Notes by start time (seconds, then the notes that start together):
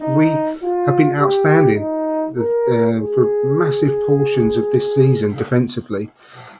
0.00 D#4
0.61 F4
1.17 G4
1.75 D#4
2.36 A#4
2.95 G#4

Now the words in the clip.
We have been outstanding uh, for massive portions of this season defensively,